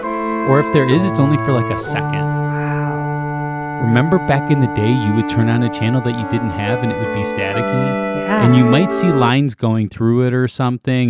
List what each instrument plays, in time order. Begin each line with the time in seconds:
0.00 double bass A3, saxophone E4, clarinet A4, trumpet C5
0.93 double bass A2, trumpet C#5
1.82 double bass D3, saxophone D4, trumpet F#5
4.80 double bass D4
6.16 double bass C#4
6.62 double bass B3, clarinet B4
7.02 double bass A3
7.52 double bass G3, trumpet E5
8.39 double bass A3, saxophone C#4, clarinet A4
8.88 clarinet G4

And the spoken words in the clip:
Or if there is, it's only for like a second. Wow. Remember back in the day, you would turn on a channel that you didn't have and it would be staticky? Yeah. And you might see lines going through it or something.